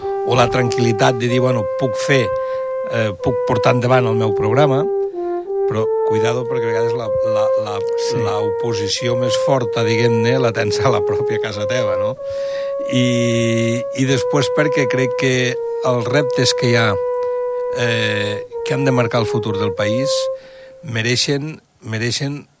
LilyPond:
\new Staff \with { instrumentName = "horn" } { \time 4/4 \tempo 4 = 94 g'2 c''2~ | c''4 b'4 g'2 | f'8 g'8 a'4 ais'4 c''4 | ais'2 c''4 ais'4~ |
ais'8 gis'4. c''4 cis''4~ | cis''2 b'2 | ais'4 b'2.~ | b'4 ais'4 gis'8 ais'8 c''4 | }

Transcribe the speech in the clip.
o la tranquil·litat de dir, bueno, puc fer, eh, puc portar endavant el meu programa, però cuidado perquè a vegades la, la, la, sí. més forta, diguem-ne, la tens a la pròpia casa teva, no? I, i després perquè crec que els reptes que hi ha eh, que han de marcar el futur del país mereixen, mereixen